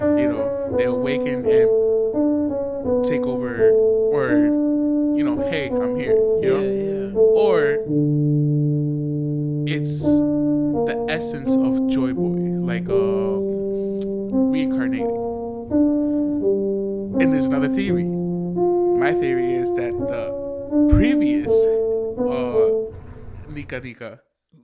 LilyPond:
\new Staff \with { instrumentName = "tuba" } { \time 4/4 \tempo 4 = 84 d'8 cis'8 b4 a4 d'8 cis'8 | b4 a4 d'4. cis'8 | b8 a8 g4 a4 d4~ | d2 d'4 ais4 |
c'4 f4 g2 | c'4 ais4 d'4 g4 | c'4 f4 f'2 | cis'4 d'4 a4 b8 a8 | }